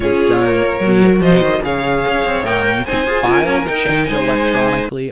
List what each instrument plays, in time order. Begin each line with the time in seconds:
0.00 cello C#4, viola F4, violin G#4 C#5
0.41 cello A#3, violin A#4
0.80 cello F#3, viola F#4
1.20 cello F3, violin C5 D#5
1.39 cello D#3
1.62 cello C#3, viola G#4, violin C#5 F5
2.07 cello C#4
2.25 cello C4
2.44 cello A#3, viola A#4, violin G5
2.85 cello C4, viola D#4, violin C5 G#5
3.06 cello F4, viola G#4
3.24 cello C#4, viola F4, violin A#4
3.44 cello A#3, viola C#4
3.66 viola D#4, cello D#4, violin G5
3.89 cello D#3
4.05 cello G#3, violin C5 G#5